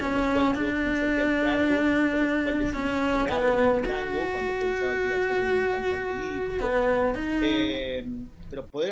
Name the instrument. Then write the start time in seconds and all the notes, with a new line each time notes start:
cello
0.00 C#4
0.55 D4
2.73 C#4
3.29 B3
3.85 F#4
6.60 B3
7.14 D#4